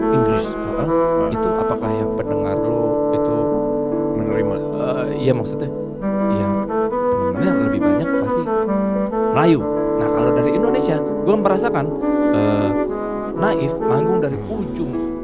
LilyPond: \new Staff \with { instrumentName = "bassoon" } { \time 4/4 \tempo 4 = 135 a4 gis4 e4 a4 | a,4 d2.~ | d1~ | d4. g4. a8 b8~ |
b8 cis'4 d'8 cis'8 b8 a8 g8~ | g8 a4 d2~ d8~ | d2. d'4~ | d'4 gis4 e4 a4 | }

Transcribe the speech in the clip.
Inggris heeh, Ah. itu apakah yang pendengar lu itu menerima. ya maksudnya ya pendengarnya lebih banyak pasti Melayu. Nah kalau dari Indonesia, gue merasakan eh, Naif manggung dari ujung